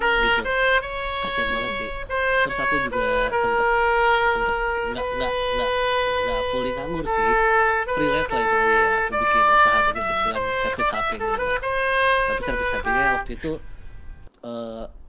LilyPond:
\new Staff \with { instrumentName = "oboe" } { \time 4/4 \tempo 4 = 145 ais'4 c''4 cis''2~ | cis''4 c''4 cis''4 b'4 | ais'1 | b'1~ |
b'4 a'2 b'4 | a'2 d''2 | e''4 c''4 d''8 e''8 a'8 b'8 | c''2 b'4 g'4 | }